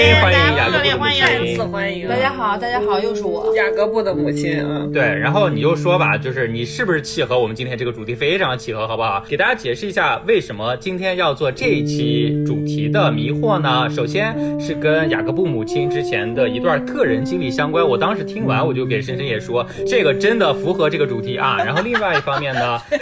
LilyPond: \new Staff \with { instrumentName = "tuba" } { \time 4/4 \tempo 4 = 88 fis,4 fis4 f4 fis4 | gis4 a4 d2~ | d4 a2.~ | a1~ |
a4 d2.~ | d4 d'4 e'4 f'4 | b4 c'4 g4 c4 | fis4 g2. | }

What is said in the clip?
欢迎雅各布的母亲，欢迎大家好，大家好，又是我雅各布的母亲，嗯，对，然后你就说吧，就是你是不是契合我们今天这个主题？非常契合，好不好？给大家解释一下为什么今天要做这一期主题的迷惑呢？首先是跟雅各布母亲之前的一段个人经历相关。我当时听完，我就给深深也说，这个真的符合 这个主题啊。然后另外一方面呢，